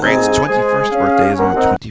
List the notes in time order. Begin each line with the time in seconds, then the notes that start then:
0.00 C4 D#4 G#4 G#5
0.46 G#3 G#4 C5
0.90 C#4 C#5 F5
1.31 A#3 C#4 A#4 F#5
1.54 C4 D#4